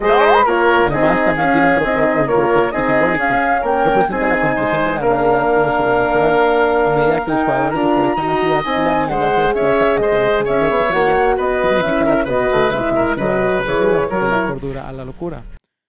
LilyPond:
<<
  \new Staff \with { instrumentName = "flute" } { \time 4/4 \tempo 4 = 132 dis''4 cis''4 dis''4 f''4 | dis''4 cis''4 dis''4 f''4 | g''4 gis''2 f''4~ | f''1 |
g''4 ais''2 gis''4 | fis''4 e''4 dis''4 e''4 | fis''4 dis''4 e''4 dis''4 | e''4 dis''4 cis''2 | }
  \new Staff \with { instrumentName = "oboe" } { \time 4/4 c''4 ais'4 gis'2~ | gis'4 ais'4 gis'2 | ais'4 gis'4 c''4 ais'4~ | ais'1~ |
ais'2 dis''2 | c''4 cis''4 c''4 cis''4~ | cis''4 b'4. ais'8 b'4~ | b'8 ais'8 b'2 ais'4 | }
  \new Staff \with { instrumentName = "horn" } { \time 4/4 gis'4 f'4 dis'4 cis'4 | dis'4 f'4 dis'4 cis'4~ | cis'4 dis'2 d'4~ | d'1 |
dis'4 f'4 fis'4 dis'4 | gis'1 | fis'2 e'4 fis'4 | e'4 fis'4 gis'4 fis'8 e'8 | }
  \new Staff \with { instrumentName = "bassoon" } { \time 4/4 gis4 ais4 c'4 cis'4 | c'4 ais4 c'4 cis'4 | ais4 c'4 gis4 ais4~ | ais1 |
dis'4 d'4 dis'4 c'4 | gis4 cis'4 gis4 cis'8 b8 | ais4 b4 cis'4 b8 a8 | gis4 fis4 e4 fis4 | }
>>